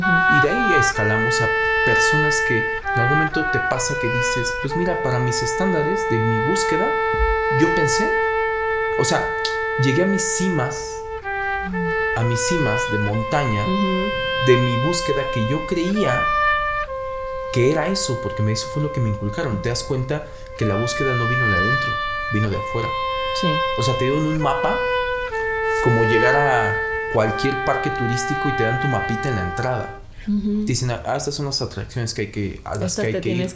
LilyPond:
\new Staff \with { instrumentName = "oboe" } { \time 4/4 \tempo 4 = 64 fis'8 g'8 a'2 g'8 fis'8 | b'4 a'2.~ | a'1 | g'8 a'8 b'4 c''2~ |
c''4 d''4 c''2~ | c''2 d''2 | c''2 b'4 a'4~ | a'4 g'2. | }